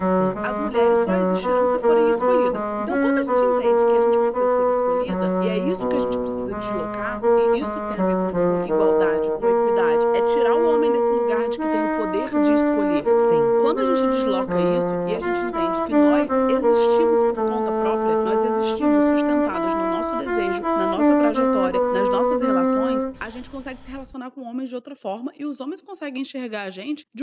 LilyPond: \new Staff \with { instrumentName = "bassoon" } { \time 4/4 \tempo 4 = 83 fis8 gis8 ais8 fis8 b8 ais8 b8 gis8 | cis'8 b8 ais4 b4 fis4 | b,4 gis4 ais8 gis8 fis8 f8 | dis4 ais2. |
dis'4 d'4 ais4 c'4 | f4 f'8 e'8 d'8 c'8 ais4 | a2 d'4 e'4 | f'8 e'8 d'8 c'8 b4 c'4 | }